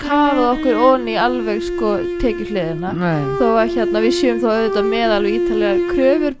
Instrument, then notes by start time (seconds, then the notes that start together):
viola
0.02 D4
0.51 D#4
0.94 F4
3.11 G4
3.56 F4
4.54 G4
5.02 F4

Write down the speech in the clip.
kafað okkur onni alveg sko tekið hliðina. Nei, þó að hérna við séum þó auðvitað með alveg ítalega kröfur